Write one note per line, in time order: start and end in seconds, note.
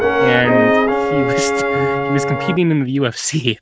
0.00 0.44 A#3
0.00 0.43 C#4
0.00 0.42 A#4
0.00 0.43 F#5
0.42 0.89 C4
0.42 0.86 D#4
0.42 2.34 G#4
0.42 0.87 D#5
0.87 2.57 C#4
0.87 1.74 C#4
0.87 2.57 F5
1.74 2.57 C#3
2.34 2.56 A#4